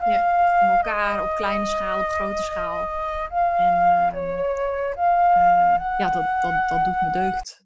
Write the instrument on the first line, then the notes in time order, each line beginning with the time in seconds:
flute
0.00 F5
0.82 D#5
3.30 F5
4.12 C#5
4.95 F5
5.77 F#5